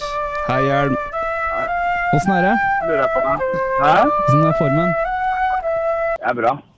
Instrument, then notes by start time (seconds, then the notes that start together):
flute
0.00 D5
1.12 E5
1.67 F5
2.25 G5
2.80 E5
3.38 C5
3.93 D5
4.49 E5
5.04 F#5
5.62 E5